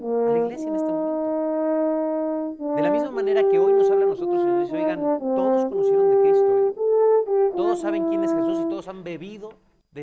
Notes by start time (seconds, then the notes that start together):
0.00 A#3
0.53 D#4
2.58 D4
3.12 G4
4.17 F4
4.68 D#4
4.94 D4
5.19 C4
5.70 G4
6.76 A4
7.26 G4
7.53 F4
7.78 E4